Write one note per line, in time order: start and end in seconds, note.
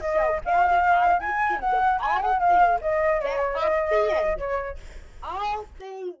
0.00 0.40 D#5
0.44 1.19 F5
1.19 1.59 G#5
1.59 1.99 F#5
2.00 2.20 G#5
2.21 2.39 F#5
2.39 2.79 F5
2.81 3.21 D#5
3.21 3.59 C#5
3.59 4.37 D#5
4.37 4.77 C#5